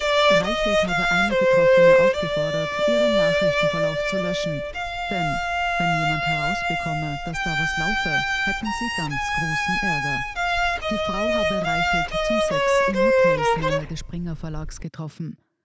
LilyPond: \new Staff \with { instrumentName = "violin" } { \time 4/4 \tempo 4 = 139 d''4 dis''4 f''4 c''4~ | c''4 d''2.~ | d''2. f''4~ | f''1~ |
f''4 g''2. | ais''4 gis''2. | f''4 dis''2 f''4 | dis''4 cis''4 c''4 ais'8 c''16 cis''16 | }